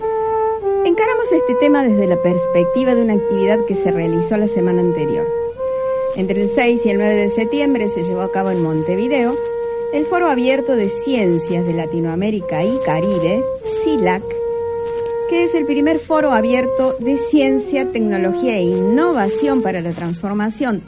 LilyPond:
\new Staff \with { instrumentName = "horn" } { \time 4/4 \tempo 4 = 97 a'4 g'8 a'8 b'4 c''4~ | c''4 ais'4 g'8 a'8 ais'4~ | ais'4 c''4 ais'2~ | ais'1~ |
ais'1 | c''2 a'4 ais'4~ | ais'2 c''4. ais'8 | gis'8 fis'8 f'4 ais'4 a'4 | }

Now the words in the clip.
Encaramos este tema desde la perspectiva de una actividad que se realizó la semana anterior. Entre el 6 y el 9 de septiembre se llevó a cabo en Montevideo el Foro Abierto de Ciencias de Latinoamérica y Caribe, CILAC, que es el primer foro abierto de ciencia, tecnología e innovación para la transformación